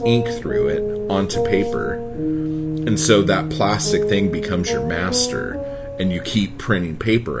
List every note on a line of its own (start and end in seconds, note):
0.00 0.42 A#3
0.47 1.31 G#3
1.33 2.14 A#3
2.14 3.83 D#3
3.83 4.66 G#3
4.66 5.08 A#3
5.08 5.50 B3
5.50 6.35 C#4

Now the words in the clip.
ink through it onto paper. And so that plastic thing becomes your master and you keep printing paper